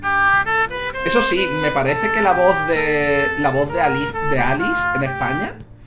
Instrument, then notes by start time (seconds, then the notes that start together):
oboe
0.02 G4
0.45 A4
0.70 B4
0.93 C5
1.36 B4
1.86 A4
2.29 G4
2.74 A4
3.68 A#4
4.13 A4
4.37 G4
4.58 F4
5.04 G4